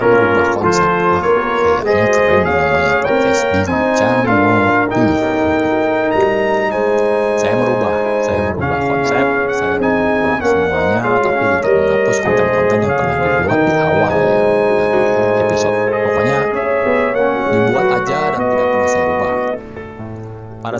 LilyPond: <<
  \new Staff \with { instrumentName = "trumpet" } { \time 4/4 \tempo 4 = 98 ais'4 c''4 cis''4 dis''4 | f''4 g''4 gis''4 f''4 | g''2 ais''4 gis''4~ | gis''2 f''4. fis''8 |
gis''4 fis''4 f''4 dis''4~ | dis''4 f''4 g''4 gis''4~ | gis''2 dis''4 e''4 | fis''4. e''8 dis''2 | }
  \new Staff \with { instrumentName = "horn" } { \time 4/4 f'4 a'4 ais'4 c''4 | cis''2 c''4 ais'4~ | ais'2. c''4~ | c''2 gis'2~ |
gis'4 ais'8 c''8 cis''2 | c''4 cis''8 c''8 ais'4 c''4~ | c''2. cis''4~ | cis''4 b'8 ais'8 b'2 | }
  \new Staff \with { instrumentName = "trombone" } { \time 4/4 cis'4 f'2 gis'4~ | gis'4 ais'4 dis'4 f'4 | dis'1~ | dis'2 cis'2 |
dis'4 cis'8 dis'8 f'8 cis'8 ais'4 | gis'2 dis'2~ | dis'2 gis'2 | cis'4 fis'2. | }
  \new Staff \with { instrumentName = "tuba" } { \time 4/4 ais4 f4 ais4 gis4 | cis'4 c'8 ais8 c'4 d'4 | dis'2 g4 gis4~ | gis2 cis4 cis'4 |
c'4 ais4 gis4 g4 | gis4 cis4 dis4 gis4~ | gis2. cis'8 b8 | ais8 gis8 fis4 b2 | }
>>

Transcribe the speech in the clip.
merubah konsep. Wah, kayaknya keren nih namanya podcast Bincang Ngopi. saya merubah, saya merubah konsep, saya merubah semuanya, tapi tidak menghapus konten-konten yang pernah dibuat di awal ya dari episode. Pokoknya dibuat aja dan tidak pernah saya rubah. Pada